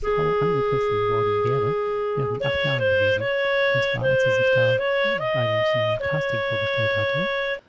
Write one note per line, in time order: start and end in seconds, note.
0.02 2.40 G#4
2.40 2.79 C#5
2.79 3.19 C5
3.20 4.00 C#5
4.00 4.79 C5
4.79 5.19 C#5
5.19 5.99 D#5
5.99 7.59 C#5